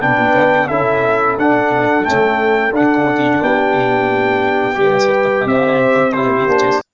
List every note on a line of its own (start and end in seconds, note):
0.00 0.68 B3
0.00 0.68 D4
0.00 0.68 B4
0.00 0.67 G5
0.67 1.37 C#4
0.67 1.37 E4
0.67 3.41 A4
0.67 1.36 E5
1.37 2.05 D4
1.37 2.03 D4
1.37 2.04 F#5
2.03 2.71 A3
2.03 2.71 C#4
2.03 2.72 G5
2.71 3.39 D4
2.71 4.74 D4
2.71 3.43 F#5
3.41 4.76 B3
3.41 4.78 G4
3.41 5.47 G5
4.74 5.44 G3
4.74 6.11 G4
4.81 5.46 B4
5.44 6.46 C4
5.44 6.13 C5
5.44 6.12 E5
6.12 6.48 E4
6.12 6.81 G4
6.12 6.80 C5
6.46 6.80 A#3
6.46 6.81 D4